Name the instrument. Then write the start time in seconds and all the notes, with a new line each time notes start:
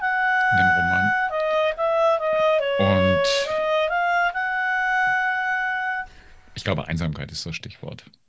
clarinet
0.00 F#5
1.29 D#5
1.77 E5
2.19 D#5
2.59 C#5
3.45 D#5
3.88 F5
4.33 F#5